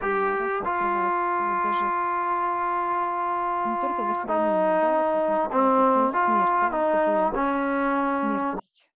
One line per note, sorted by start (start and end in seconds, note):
0.01 0.62 G4
0.64 4.27 F4
4.27 5.50 D#4
5.51 6.13 C4
6.13 6.71 F4
6.71 7.32 D#4
7.34 8.57 C#4